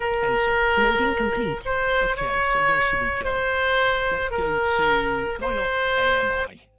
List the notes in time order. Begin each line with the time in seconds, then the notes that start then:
0.00 A#4
1.65 C5
2.16 C#5
3.24 C5
4.30 A#4
5.41 C5